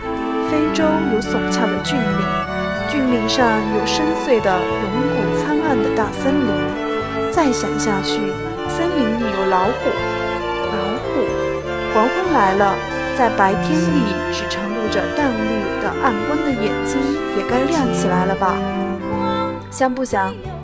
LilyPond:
<<
  \new Staff \with { instrumentName = "violin" } { \time 4/4 \tempo 4 = 98 a'2 d''4 e''4 | fis''4 cis''4 b'4 cis''4 | b'4 a'4 d''4 e''4 | fis''2 d''4 e''4 |
f''4 d''4 c''4 f''4 | g''2 a''2 | g''2 f''2 | e''4 d''2 c''4 | }
  \new Staff \with { instrumentName = "clarinet" } { \time 4/4 e'2 a'4 b'8 cis''8 | d''4 e'2~ e'8 a'8~ | a'8 gis'8 e'4 fis'4 a'4~ | a'2~ a'8 b'8 c''4~ |
c''4 ais'8 a'8 g'4 c''4 | d''4 c''2. | d''4 c''8 ais'8 a'4 g'4~ | g'4 a'4 g'8 f'8 e'4 | }
  \new Staff \with { instrumentName = "clarinet" } { \time 4/4 c'4 cis'4 d'4 g4 | a2 b4 e'4 | d'4 cis'4 d'4. cis'8 | d'4.~ d'16 e'16 f'4 g'4 |
f'2 e'4 f'4~ | f'4 e'4 f'2~ | f'4 e'4 f'4 d'4 | c'2 b4 g4 | }
  \new Staff \with { instrumentName = "cello" } { \time 4/4 a4 g4 fis4 e4 | fis8 g16 gis16 a4 gis4 a4 | e4 a,4 fis8 d8 a4 | d2 d'4 c'8 ais8 |
a4 ais2 a4 | ais4 c'4 f4 f'4 | ais4 c'4 d'4 b4 | c'4 f4 g4 c4 | }
>>